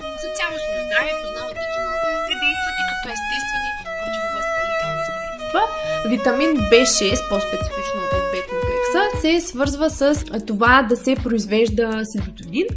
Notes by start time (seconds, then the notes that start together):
0.00 D#5
1.55 E5
2.30 F#5
3.08 G#5
3.84 E5
5.38 D#5
6.16 C#5
6.55 D#5
6.72 E5
6.92 D#5
7.70 C#5
8.48 B4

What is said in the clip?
за цялостно здраве, познавате ги, но те действат и като естествени противовъзпалителни средства. Витамин B6, по-специфично от B комплекса, се свързва с това да се произвежда серотонин.